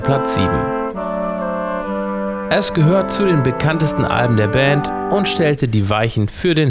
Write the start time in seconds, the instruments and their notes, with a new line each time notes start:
0.00 bassoon A3, clarinet C4, oboe E4, flute C5
0.92 bassoon F#3, clarinet A3, oboe D4, flute D5
1.39 flute C5
1.82 bassoon G3, clarinet G3, flute B4
2.75 bassoon C3, oboe E4, flute A4
3.23 clarinet F#3
3.45 clarinet E3
3.67 bassoon D3, clarinet F#3, oboe D4
4.62 bassoon G2, clarinet B3, flute G4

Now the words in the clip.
Platz 7. Es gehört zu den bekanntesten Alben der Band und stellte die Weichen für den